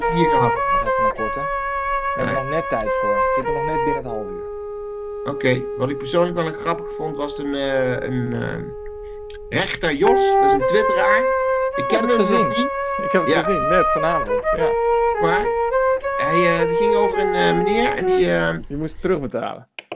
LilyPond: \new Staff \with { instrumentName = "flute" } { \time 4/4 \tempo 4 = 105 ais'4 cis''8 c''8 cis''2~ | cis''4 c''4 ais'4 gis'4~ | gis'1~ | gis'1~ |
gis'4. g'4 c''4.~ | c''8 cis''2. dis''8~ | dis''8 cis''8 b'16 dis''16 ais'4 gis'8 ais'8 c''8 | cis''4 ais'4 gis'4. fis'8 | }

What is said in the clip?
we er vier gehad. Nog even een korte. We hebben nog net tijd voor. We zitten nog net binnen het half uur. Oké, wat ik persoonlijk wel een grappig vond was een, uh, een uh, rechter Jos, dat is een twitteraar. Ik ken hem gezien. nog niet. Ik heb het Ja. gezien, net vanavond. Ja. Maar hij uh, die ging over een uh, meneer en die. Die moest terugbetalen.